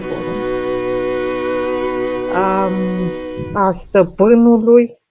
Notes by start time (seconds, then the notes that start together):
0.00 B2 D#4 F#4 B4